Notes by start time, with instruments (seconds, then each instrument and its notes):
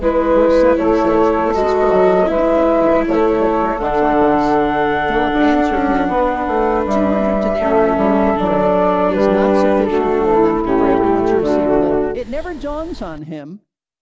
0.00 bassoon G#3, viola E4, saxophone B4, flute B4
0.76 bassoon A3, saxophone A4, flute C#5
1.54 bassoon G#3, viola F#4, flute D#5
1.92 bassoon F#3
2.25 bassoon G#3, viola E4, saxophone B4, flute E5
3.06 bassoon A3, saxophone A4, flute C#5
3.79 bassoon D3, viola D4, flute F#5
5.32 bassoon D4
5.70 bassoon C#4
6.08 bassoon B3, saxophone B4
6.47 bassoon A3
6.86 bassoon G3, flute E5
7.59 bassoon A3, viola C#4, saxophone A4
7.97 bassoon G3
8.36 bassoon F#3, viola D4, flute D5
9.13 bassoon G3, saxophone G4, flute B4
9.84 saxophone F#4, flute A4
9.91 bassoon A3
10.28 saxophone E4
10.64 bassoon A2, viola C#4, flute G4
11.01 viola A3
11.40 bassoon D3, saxophone D4, flute F#4